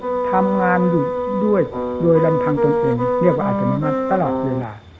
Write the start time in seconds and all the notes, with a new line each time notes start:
0.00 B3
1.71 B2
2.12 B3
2.55 A#3
2.96 B3
3.38 G3
3.80 C4
4.20 C3